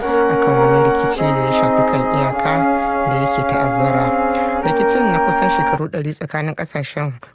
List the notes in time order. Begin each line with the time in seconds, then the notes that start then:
0.00 A#3 C#4 A#4 F#5
1.15 C4 D#4 G#4 D#5
2.30 C#4 F5
3.76 C4
4.62 A#3 A#4 G5